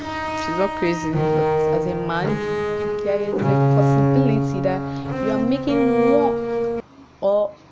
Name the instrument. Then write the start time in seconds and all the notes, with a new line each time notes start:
double bass
0.00 D#4
1.13 D#3
2.27 G#3
3.41 C#3
5.11 C4
5.68 A#3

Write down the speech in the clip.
She's not crazy, but as a man, there is a possibility that you are making one or